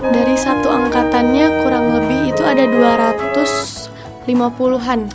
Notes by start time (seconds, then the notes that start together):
0.00 C4 D#4 C5 G#5
0.45 D4 F4 A#4
0.89 D#4 G5
1.83 D#3
2.27 G#3 C5 D#5
2.73 G#4
3.18 C#4 C#5 E5